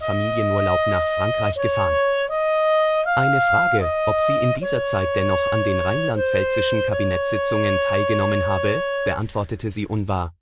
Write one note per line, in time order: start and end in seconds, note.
0.00 1.54 D#5
1.55 2.29 C#5
2.29 3.05 D#5
3.05 3.80 F5
3.80 4.57 D#5
4.61 6.15 C#5
6.15 6.90 C5
6.90 9.21 C#5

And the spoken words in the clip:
Familienurlaub nach Frankreich gefahren. Eine Frage, ob sie in dieser Zeit dennoch an den rheinland-pfälzischen Kabinettssitzungen teilgenommen habe, beantwortete sie unwahr,